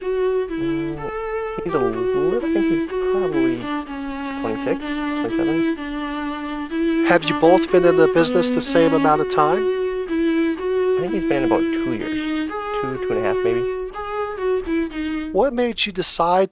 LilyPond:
\new Staff \with { instrumentName = "viola" } { \time 4/4 \tempo 4 = 125 fis'4 e'4 a'4. g'8 | fis'4 e'4 fis'4 e'8 d'8 | cis'2 d'4 e'4 | d'2 e'4 d'8 e'8 |
fis'4 b4 cis'4 fis'4~ | fis'4 e'4 fis'4 e'4~ | e'4 dis'4 gis'4 fis'4~ | fis'4 gis'4 fis'8 e'8 dis'4 | }